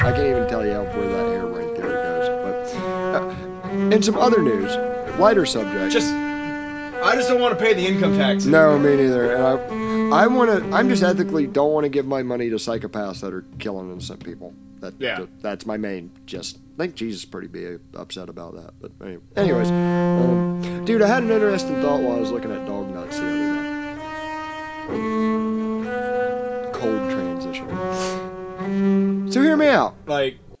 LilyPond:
\new Staff \with { instrumentName = "double bass" } { \time 4/4 \tempo 4 = 65 b4 ais4 b4 fis4 | g8 a8 b8 c'8 d'4. b8~ | b8 g4 c'8 b8 a4 g8~ | g8 c'2.~ c'8~ |
c'1~ | c'4 f2 c'4~ | c'4 d'4 dis'4 a4 | b4 c'4 fis4 g4 | }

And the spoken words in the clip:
I can't even tell you how, where that harebrained theory goes. But uh, in some other news, lighter subject. Just, I just don't want to pay the income tax. No, me neither. And I, I want to. I'm just ethically don't want to give my money to psychopaths that are killing innocent people. That, Yeah. that- that's my main. Just I think Jesus is pretty be upset about that. But anyways, um, dude, I had an interesting thought while I was looking at dog nuts the other day. Cold transition. So hear me out. like